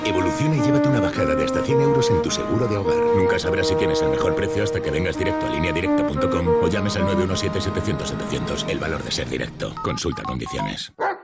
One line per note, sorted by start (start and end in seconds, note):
0.00 0.56 D#4
0.56 1.13 D4
1.14 1.68 C4
1.68 2.25 A#3
2.26 2.82 G#3
2.82 3.39 A#3
3.42 5.13 D#3
5.13 5.83 D#4
5.83 6.11 D4
6.14 6.43 C4
6.44 6.70 A#3
6.70 6.96 G#3
6.96 7.24 G3
7.29 9.00 G#3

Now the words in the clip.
Evoluciona y llévate una bajada de hasta 100 euros en tu seguro de hogar. Nunca sabrás si tienes el mejor precio hasta que vengas directo a lineadirecta.com o llames al 917-700-700. El valor de ser directo. Consulta condiciones.